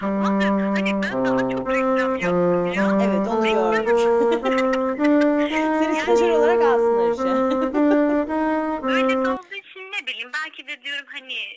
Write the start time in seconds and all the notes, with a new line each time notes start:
0.01 G3
1.10 C3
1.64 C4
2.20 F3
2.74 G3
3.29 A3
3.84 A#3
4.41 C4
4.97 D4
5.50 D#4
6.06 A#3
7.16 C4
7.71 D4
8.27 D#4
8.81 C4